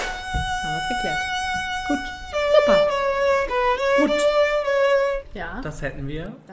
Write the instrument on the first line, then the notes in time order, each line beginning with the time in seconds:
violin
0.00 F#5
2.32 D5
2.89 C#5
3.49 B4
3.77 C#5
4.07 D5
4.64 C#5